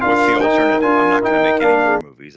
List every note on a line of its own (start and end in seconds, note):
0.00 0.43 D4
0.00 0.40 F4
0.00 1.82 A#4
0.00 0.40 F5
0.40 0.81 D#4
0.40 0.82 D#4
0.40 0.80 G5
0.80 1.22 D4
0.80 1.21 F4
0.80 1.20 G#5
1.21 1.61 D#4
1.21 1.59 G5
1.59 2.01 A#3
1.59 2.01 D4
1.59 1.99 F5
1.83 2.01 G#4